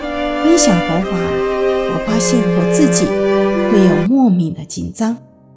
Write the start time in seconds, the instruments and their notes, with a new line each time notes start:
0.00 cello B3, viola D4, violin D5 F5
0.99 cello C4, viola G4, violin C5 D#5
2.05 cello F3, viola G#4, violin D5
3.05 cello G3, viola G4, violin B4
3.54 viola F4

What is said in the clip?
分享佛法，我发现我自己会有莫名的紧张，